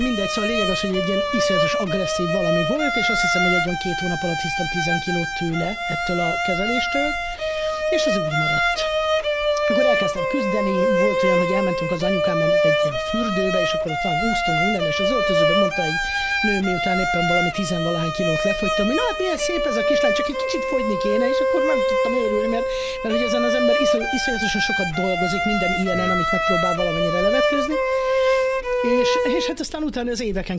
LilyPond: \new Staff \with { instrumentName = "violin" } { \time 4/4 \tempo 4 = 65 dis''4 d''4 dis''4 f''4 | g''2 f''2 | dis''4 f''8 dis''8 d''4 c''4~ | c''4 d''4 dis''4 f''4 |
d''4 g''4 f''4 dis''4~ | dis''4 d''4 c''2~ | c''4 d''4 g''4 f''4 | e''4 d''4 c''4 b'4 | }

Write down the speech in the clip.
mindegy, szóval a lényeg az, hogy egy ilyen iszonyatos agresszív valami volt, és azt hiszem, hogy egy olyan két hónap alatt hisztam 10 kilót tőle, ettől a kezeléstől, és az úgy maradt. Akkor elkezdtem küzdeni, volt olyan, hogy elmentünk az anyukámmal egy ilyen fürdőbe, és akkor ott van úsztunk, meg minden, és az öltözőben mondta egy nő, miután éppen valami tizenvalahány kilót lefogytam, hogy na hát milyen szép ez a kislány, csak egy kicsit fogyni kéne, és akkor meg tudtam őrülni, mert, mert hogy ezen az ember iszonyatosan sokat dolgozik minden ilyenen, amit megpróbál valamennyire levetközni. És, és hát aztán utána az éveken